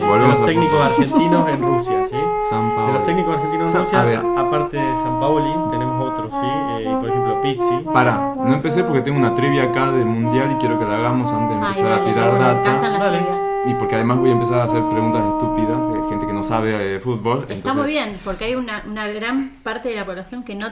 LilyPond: \new Staff \with { instrumentName = "saxophone" } { \time 4/4 \tempo 4 = 115 gis'4 ais'4 dis'4 f'8 fis'8 | gis'1 | f'4 dis'2. | cis'4 c'8 g'4 f'8 dis'8 cis'8 |
c'8 ais4 f'2 dis'8~ | dis'4. d'4 g'4.~ | g'2. f'4 | dis'1 | }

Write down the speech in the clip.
De Volvemos los técnicos argentinos en Rusia, ¿sí? San De Paolo. los técnicos argentinos en San- Rusia, a ver. a- aparte de San Paoli, tenemos otros, ¿sí? Eh, y por ejemplo, Pizzi. Para, no empecé porque tengo una trivia acá de mundial y quiero que la hagamos antes de Ay, empezar dale, a tirar me data. encantan las Dale. trivias. Y porque además voy a empezar a hacer preguntas estúpidas de gente que no sabe de fútbol. Está entonces- muy bien, porque hay una, una gran parte de la población que no